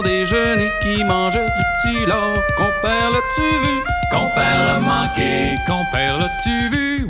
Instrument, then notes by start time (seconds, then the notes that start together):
trumpet
0.00 D#5
0.98 F5
1.94 D5
2.90 C5
3.84 F5
4.81 G5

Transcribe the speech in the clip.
déjeuner qui mangeait du petit lard. Compère, l'as-tu vu? Compère l'a manqué, Compère, l'as-tu vu?